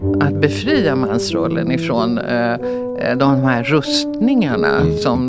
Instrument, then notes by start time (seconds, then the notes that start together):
tuba
0.00 G2
0.65 G3
1.29 E3
1.95 F#3
2.59 B3
3.23 C#4
3.84 D4
4.51 G#3